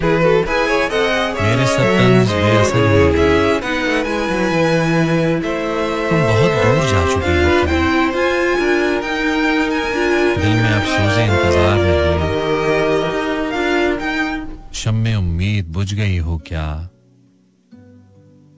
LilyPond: <<
  \new Staff \with { instrumentName = "violin" } { \time 4/4 \tempo 4 = 133 b'4 gis''4 fis''4 e''8 dis''8 | e''4 dis''4 cis''4 e''4 | fis''4 gis''2. | e''1 |
f''4 g''4 gis''2 | g''4. gis''4. g''4~ | g''4 f''8 dis''8 d''4 dis''4~ | dis''2 f''4 g''4 | }
  \new Staff \with { instrumentName = "violin" } { \time 4/4 gis'8 a'8 b'8 cis''8 dis''4 cis''4~ | cis''4 c''4 gis'2 | b'1 | c''1~ |
c''8 b'8 c''2 ais'4~ | ais'1 | dis''8 d''8 c''4 ais'2~ | ais'1 | }
  \new Staff \with { instrumentName = "viola" } { \time 4/4 e'8 fis'8 gis'4 a'8 gis'4. | a'8 fis'8 dis'8 e'16 fis'16 e'2 | dis'4 e'2.~ | e'2 a'4 g'4 |
f'4 e'4 f'2 | dis'2 f'4 dis'4~ | dis'4 f'2 g'4~ | g'2 f'4 dis'4 | }
  \new Staff \with { instrumentName = "cello" } { \time 4/4 e4 e'4 c'4 cis'4 | fis4 gis4 cis4 cis'4 | b8 a8 gis8 fis8 e2 | a2~ a8 b8 c'4 |
d'4 c'4 f'4 d'4 | dis'2 d'4 dis'8 d'8 | c'8 ais8 a4 ais4 dis4~ | dis4 dis'4 d'4 dis'4 | }
>>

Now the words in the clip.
मेरे सब तंज बेअसर ही रहे। तुम बहुत दूर जा चुकी हो क्या? दिल में अब सोजे इंतज़ार नहीं। शम उम्मीद बुझ गई हो क्या?